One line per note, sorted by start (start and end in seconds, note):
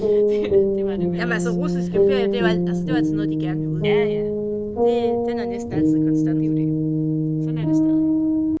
0.00 0.48 G#3
0.49 0.97 G3
0.97 1.92 F3
1.94 2.39 G3
2.39 2.85 F3
2.85 3.81 D#3
3.81 4.76 G#3
4.76 5.71 A#3
5.72 7.62 D#3
7.62 8.57 D#4